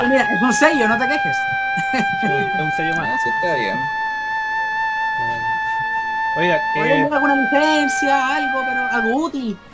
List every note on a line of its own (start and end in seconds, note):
0.00 0.99 G#5
0.99 3.02 G5
3.02 7.09 A5
7.13 9.14 G5